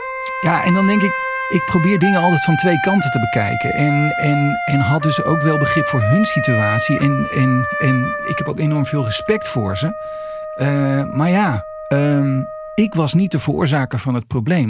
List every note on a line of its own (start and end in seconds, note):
0.00 2.00 C5
2.00 2.98 G5
2.98 4.98 F5
5.00 6.00 D5
6.00 7.00 D#5
7.00 8.50 D5
8.50 14.00 D#5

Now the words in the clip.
ja, en dan denk ik, ik probeer dingen altijd van twee kanten te bekijken. En, en, en had dus ook wel begrip voor hun situatie. En, en, en ik heb ook enorm veel respect voor ze. Uh, maar ja, um, ik was niet de veroorzaker van het probleem.